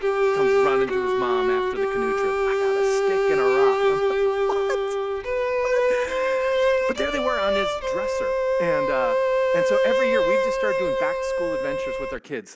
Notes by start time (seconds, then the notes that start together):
0.00 G4
0.89 F#4
1.75 G4
5.24 B4
6.07 C5
6.95 D5
7.81 C5